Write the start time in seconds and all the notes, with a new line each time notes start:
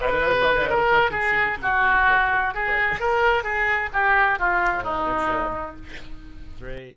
0.00 B4
0.69 A#4
1.11 G#4
1.62 F#4
2.54 G#4
2.99 A#4
3.43 G#4
3.93 G4
4.38 F4
4.83 D#4